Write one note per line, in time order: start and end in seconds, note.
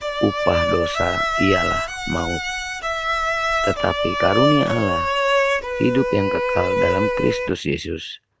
0.01 0.94 D5
0.94 1.87 E5
1.87 2.81 F#5
2.81 3.75 E5
3.75 4.67 D5
4.67 5.61 C#5
5.62 7.49 B4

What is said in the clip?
upah dosa ialah maut. Tetapi karunia Allah hidup yang kekal dalam Kristus Yesus